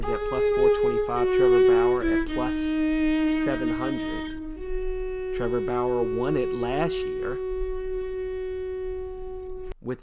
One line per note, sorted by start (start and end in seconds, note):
0.03 1.15 G#4
1.15 2.01 F#4
2.01 2.27 E4
2.27 4.56 D#4
4.56 9.70 F#4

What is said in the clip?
is at plus 425, Trevor Bauer at plus 700. Trevor Bauer won it last year with